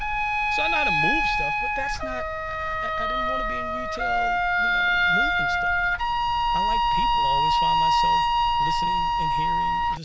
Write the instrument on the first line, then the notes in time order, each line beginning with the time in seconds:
oboe
0.00 G#5
2.00 D#5
3.98 F5
5.99 A#5